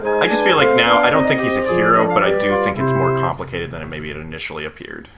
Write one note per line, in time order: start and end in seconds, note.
0.00 0.55 G#3
0.00 0.28 D#4
0.00 0.29 C5
0.00 0.57 G#5
0.28 0.55 D4
0.28 0.56 B4
0.56 0.83 A3
0.56 0.86 C4
0.56 0.83 C5
0.56 1.12 F5
0.83 1.11 B3
0.83 1.13 D4
0.83 1.38 D5
1.11 1.66 C4
1.11 1.37 D#4
1.11 1.65 D#5
1.37 1.65 G4
1.37 1.94 C5
1.65 2.24 F3
1.65 1.94 G#4
1.65 1.92 D5
1.93 2.21 D4
1.93 2.05 B4
1.93 2.07 D#5
2.05 2.18 A4
2.05 2.20 F5
2.20 2.76 G3
2.20 2.49 G4
2.20 2.76 B4
2.20 2.75 D5
2.49 2.75 F4
2.75 3.31 C3
2.75 3.30 E4
2.75 3.33 G4
2.75 3.34 C5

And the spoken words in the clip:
I I just feel like now I don't think he's a hero, but I do think it's more complicated than it maybe it initially appeared.